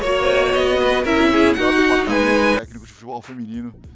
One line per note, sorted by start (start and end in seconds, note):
0.00 0.53 A#3
0.00 1.05 F#4
0.00 0.51 C#5
0.00 0.79 C#5
0.53 1.04 B3
0.53 1.04 D#5
0.81 1.02 B4
1.02 1.55 C#4
1.02 1.57 E4
1.02 1.28 A#4
1.02 1.53 E5
1.32 1.57 G#4
1.53 2.06 D#4
1.53 2.59 D#4
1.53 2.09 F#4
1.53 2.04 F#5
2.06 2.57 G#3
2.06 2.59 B4
2.06 2.59 G#5